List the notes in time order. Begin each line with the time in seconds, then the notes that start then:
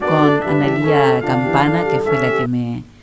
0.00 B3 D4 F#4 D5
0.21 A3
0.40 G3 B4 E5
0.61 E3 G4
0.82 A3 C#4 A4
1.20 D3 D4 F4 F5
1.42 E3 G4
1.64 F3 A4
1.84 G3
2.05 A3 C#4 E5
2.28 G4